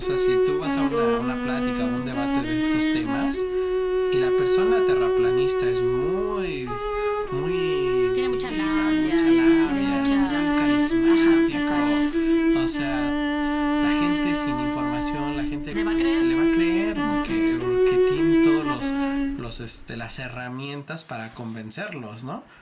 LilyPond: \new Staff \with { instrumentName = "viola" } { \time 4/4 \tempo 4 = 99 fis'4 cis'8 ais8 b4. cis'8 | dis'4 cis'8 fis'2~ fis'8~ | fis'2. gis'4 | fis'2 dis'4 e'4 |
cis'4 d'4 e'4 d'4 | e'4 d'2.~ | d'2 e'2 | d'8 e'8 fis'4 e'8. d'16 cis'4 | }